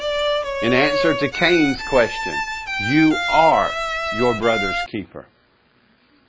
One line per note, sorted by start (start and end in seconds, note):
0.00 0.43 D5
0.43 1.32 C#5
1.32 1.76 F#5
1.78 2.66 A5
2.66 3.10 G5
3.10 3.52 F5
3.52 4.41 E5
4.42 4.86 F5